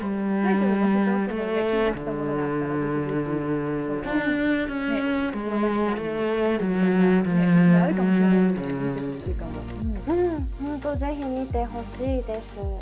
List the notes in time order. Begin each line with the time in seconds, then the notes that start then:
0.00 G3
1.29 A3
1.94 D3
4.04 D4
4.68 C#4
5.33 G#3
5.97 A3
6.60 F#3
7.25 F3
7.90 F#3
8.55 C#3